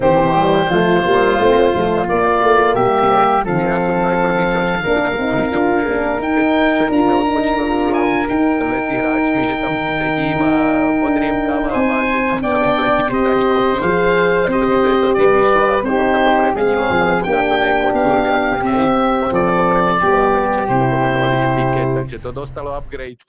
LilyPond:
<<
  \new Staff \with { instrumentName = "oboe" } { \time 4/4 \tempo 4 = 87 c''2. d''4 | e''4 f''2.~ | f''4 g''4 ais''4. gis''8 | g''1~ |
g''4 gis''4 g''4 dis''4 | f''4 dis''4 d''4 c''4 | f''4 g''4 f''4 e''4 | d''2 c''2 | }
  \new Staff \with { instrumentName = "flute" } { \time 4/4 g'4 f'2. | g'4 a'2 ais'4~ | ais'1~ | ais'1~ |
ais'4 c''4 d''4 c''4~ | c''2 b'4 g'4 | gis'4 g'2. | a'4 g'2. | }
  \new Staff \with { instrumentName = "horn" } { \time 4/4 c'8 g8 a8 ais8 c'8 a8 ais4~ | ais4 c'2 d'8 dis'8 | f'8 d'8 dis'4 f'8 dis'8 f'4 | dis'1~ |
dis'2 d'4 g'4 | gis'4 g'2 dis'4 | c'4 d'2 c'4~ | c'4 b4 e'2 | }
  \new Staff \with { instrumentName = "tuba" } { \time 4/4 e4 f8 g8 a8 f8 ais8 a8 | g4 f2 ais8 c'8 | d'8 ais8 dis'4 d'2 | dis'2 dis4 dis'4 |
d'4 c'4 b4 c'4 | f4 c'4 g4 c'4 | gis8 f8 ais4 b4 c'4 | f4 g4 c2 | }
>>